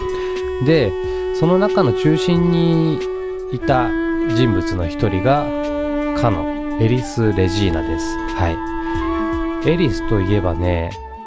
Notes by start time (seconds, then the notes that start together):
0.00 F#4
3.59 E4
4.79 D4
7.20 E4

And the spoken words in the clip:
で、その中の中心にいた人物の一人が、かのエリス・レジーナです。はい。エリスといえばね、